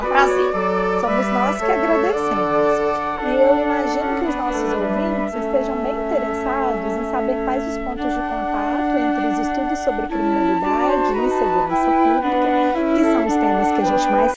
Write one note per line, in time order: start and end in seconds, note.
0.00 0.52 B3
0.00 0.52 F#4
0.00 0.26 B4
0.00 1.06 D5
0.28 0.51 C#5
0.51 1.06 F#3
0.51 1.04 A4
0.51 1.57 D5
1.04 1.59 G3
1.04 1.57 B4
1.04 2.12 E5
1.58 2.12 A3
1.58 3.17 A4
1.58 2.12 C#5
2.12 3.19 D3
2.12 3.17 D5
2.12 4.77 F#5
3.17 5.31 D4
3.17 3.98 D4
3.17 4.23 A4
3.98 4.24 C#4
4.24 4.50 B3
4.24 5.31 B4
4.51 4.77 A3
4.77 5.30 G3
4.77 7.96 E5
5.31 7.96 A3
5.31 7.96 C#4
5.31 10.62 A4
7.96 10.09 D4
7.96 10.10 D4
7.96 10.08 F#5
10.09 10.60 C#4
10.09 10.61 E4
10.09 11.14 A5
10.60 11.13 D4
10.60 11.67 F#4
10.60 10.88 D5
10.88 11.13 C5
11.13 11.68 D#4
11.13 12.99 B4
11.13 11.27 A#5
11.29 11.69 A5
11.68 12.21 E4
11.68 12.21 G5
12.21 12.73 B3
12.21 12.74 D4
12.21 12.74 F#5
12.73 13.27 C#4
12.73 13.26 E4
12.73 13.27 E5
13.01 13.81 A4
13.26 14.32 D4
13.26 13.80 D4
13.26 13.80 F#5
13.80 14.34 B3
13.80 14.34 B4
13.80 14.33 G5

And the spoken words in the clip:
um prazer. Somos nós que agradecemos. E eu imagino que os nossos ouvintes estejam bem interessados em saber quais os pontos de contato entre os estudos sobre criminalidade e segurança pública, que são os temas que a gente mais